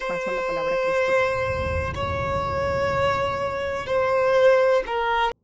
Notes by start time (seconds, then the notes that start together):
0.00 C5
1.94 C#5
3.86 C5
4.86 A#4